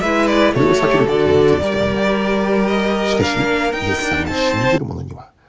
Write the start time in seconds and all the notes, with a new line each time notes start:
0.00 G#3 E4 B4 E5
0.27 D5
0.53 A3 F#4 A4 C#5
0.81 G4
1.06 D3 F#4 D5
1.60 G3 G4 A#4
2.67 D#5
3.19 A#3 D4 F5
3.72 D#4 G5
4.01 D4
4.26 C4 C5 A5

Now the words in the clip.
これを避けることのできる人はいない。しかしイエス様を信じる者には